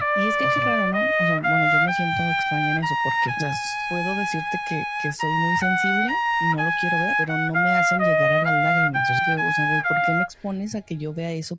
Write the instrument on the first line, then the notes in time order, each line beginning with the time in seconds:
trumpet
0.00 D5
0.92 D#5
1.43 F5
1.87 G5
2.82 A#5
3.27 G#5
5.18 A#5
5.61 F#5
6.08 A#5
6.57 G#5
7.28 F#5
7.53 F5
7.99 D#5
8.45 F5
8.93 G5
9.36 G#5
9.83 F5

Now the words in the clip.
Y es que O qué sea- raro, ¿no? O sea, bueno, yo me siento extraña en eso porque, o sea, puedo decirte que, que soy muy sensible y no lo quiero ver, pero no me hacen llegar a las lágrimas. O sea, que, o sea, güey, ¿por qué me expones a que yo vea eso